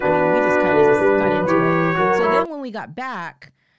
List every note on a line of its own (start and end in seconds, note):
0.00 0.73 B3
0.00 1.48 D4
0.00 0.98 F#4
0.00 1.46 B4
0.73 0.97 A3
0.98 1.23 G3
0.98 1.96 B4
1.23 1.46 F#3
1.46 1.95 E3
1.46 1.95 G4
1.46 2.44 C#5
1.95 2.45 F#3
1.95 2.20 F#4
1.95 2.45 A#4
2.21 2.45 E4